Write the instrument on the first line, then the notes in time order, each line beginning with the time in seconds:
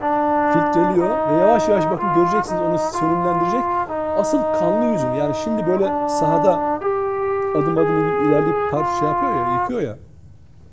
trombone
0.00 D4
1.00 D#4
1.97 F4
2.46 D#4
2.93 F4
3.88 D#4
5.84 D4
6.80 G4
7.76 G#4
8.74 F4